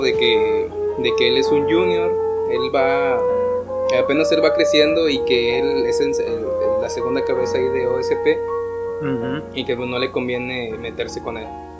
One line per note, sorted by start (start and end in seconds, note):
0.00 0.69 A4
0.71 0.94 G#4
0.94 2.74 A4
2.74 3.65 B4
3.66 4.12 C5
4.12 5.04 D5
5.04 6.42 A#4
6.42 6.87 C5
6.87 9.62 A#4